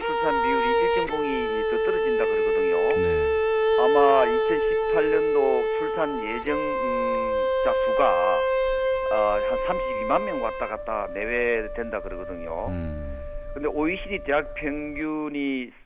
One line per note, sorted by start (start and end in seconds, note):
0.00 1.07 A#4
1.09 6.44 A4
6.46 10.75 C5
10.75 15.01 D5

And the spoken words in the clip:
출산 비율이 1.0이 더 떨어진다 그러거든요. 네. 아마 2018년도 출산 예정자 수가 어, 한 32만 명 왔다 갔다 내외된다 그러거든요. 음. 근데 OECD 대학 평균이